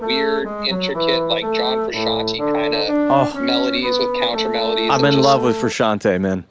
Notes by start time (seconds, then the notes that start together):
0.00 A3
0.43 G#3
0.69 F#3
0.93 E3
1.41 A3
1.92 A2
2.37 D3
2.86 D4
3.33 C#4
3.81 B3
4.32 A3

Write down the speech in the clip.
Weird, intricate, like John Frusciante kind of oh, melodies with counter melodies. I'm in just, love with Frusciante, man.